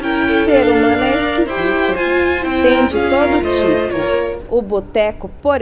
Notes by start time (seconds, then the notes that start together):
0.00 C#4 E4 A#4 G5
0.27 A4
0.47 D4 F5
0.98 A#4 D5
1.44 E4 G4 C5 G5
1.95 F4 G#5
2.41 C4 E4 G5
2.68 A#4
2.90 C#4 F4 G#4 F5
3.19 A#4
3.41 A3 C5 D#5
3.90 A#3 A#4 C#5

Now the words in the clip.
Ser humano é esquisito, tem de todo tipo o boteco, por